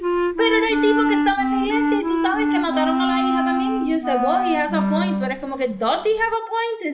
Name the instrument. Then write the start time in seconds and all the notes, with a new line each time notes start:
clarinet
0.00 F4
0.34 E4
0.67 D4
1.36 C4
1.68 D4
2.01 E4
2.32 D4
2.66 C4
3.99 B3
4.66 G3